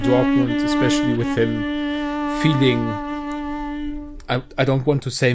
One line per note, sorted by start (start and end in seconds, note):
0.00 0.46 C#4
0.47 1.16 D4
1.21 1.38 C#4
1.38 4.15 D4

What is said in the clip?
Dortmund, especially with him feeling I, I don't want to say